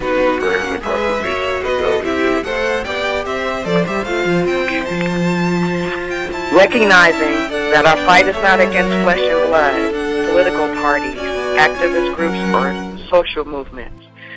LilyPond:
<<
  \new Staff \with { instrumentName = "violin" } { \time 4/4 \tempo 4 = 148 b'4 fis''4 e''2 | dis''4 e''4 fis''4 g''4 | e''4 d''8 e''8 f''4 g''4 | a''2. g''8 a''8~ |
a''8 ais''4 a''8 g''8 fis''4 g''8 | fis''8 e''4 fis''8 e''8 d''4 e''8~ | e''8 fis''2 a''4 gis''8~ | gis''2 fis''2 | }
  \new Staff \with { instrumentName = "violin" } { \time 4/4 fis'2 b'4 cis''4 | b'8 a'8 g'4 c''4 d''4 | c''1~ | c''1~ |
c''8 d''4 e''4 d''4.~ | d''8 cis''2 b'4 a'8~ | a'2.~ a'8 d''8~ | d''4 cis''8 b'8 ais'2 | }
  \new Staff \with { instrumentName = "viola" } { \time 4/4 dis'4 cis'4 gis'4 fis'4~ | fis'4 e'4 a'4 g'4~ | g'4 a'8 g'8 f'4. e'8 | f'1~ |
f'4. e'4 a'4 d'8~ | d'8 a'4 ais'4 fis'8 g'8 fis'8 | e'8 d'2. fis'8~ | fis'4 f'4 cis'2 | }
  \new Staff \with { instrumentName = "cello" } { \time 4/4 b4 ais4 gis4 ais4 | b4 c'4 a4 b4 | c'4 f8 g8 a8 f8 c'4 | f2~ f8 f'4 e'8~ |
e'8 d'4 cis'4 d'4 b8~ | b8 a8 g8 fis4 b4 cis'8~ | cis'8 d'2. cis'8 | b4 cis'4 fis2 | }
>>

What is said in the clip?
in the prayers and proclamations that God has given us. Uh, Okay. Recognizing that our fight is not against flesh and blood, political parties, activist groups, or social movements.